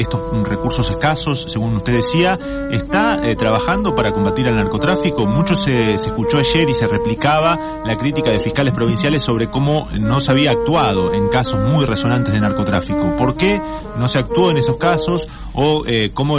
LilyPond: \new Staff \with { instrumentName = "bassoon" } { \time 4/4 \tempo 4 = 126 e1 | b4 cis'4 d'4 b4 | a2 d4 g4 | a4 ais2 dis'4~ |
dis'4 dis4 gis2~ | gis4 cis'8 c'8 ais8 a8 ais4 | c'4 cis'4 c'4 d'4 | dis'4 gis4 ais4 dis4 | }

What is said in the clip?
estos recursos escasos, según usted decía, está eh, trabajando para combatir al narcotráfico. Mucho se, escuchó ayer y se replicaba la crítica de fiscales provinciales sobre cómo no se había actuado en casos muy resonantes de narcotráfico. ¿Por qué no se actuó en esos casos o eh, cómo